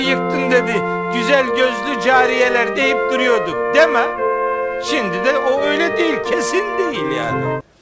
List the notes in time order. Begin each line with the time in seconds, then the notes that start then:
0.00 F3 C4 A4 F5
0.73 F4
1.39 A#3 A#4 D5
2.09 A3 G4 D#5
2.44 G3
2.78 A3 F4 C5 F5
3.15 D#5
3.49 A#3 A#4 D5
4.16 A3 C5
4.85 A#3 A#4 D5
5.55 G3 G4 D#5
5.90 A3
6.24 A#3 F4 D5
6.93 D#3 G4 C5
7.28 C3 F4 A4
7.43 D#4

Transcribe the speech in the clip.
yıktın dedi. Güzel gözlü cariyeler deyip duruyorduk. Deme. Şimdi de o öyle değil. Kesin değil yani.